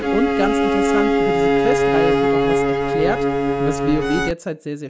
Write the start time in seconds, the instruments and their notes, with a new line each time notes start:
0.00 cello C#4, viola C#4, violin G#4 F5
1.24 cello C#3
4.00 violin F#5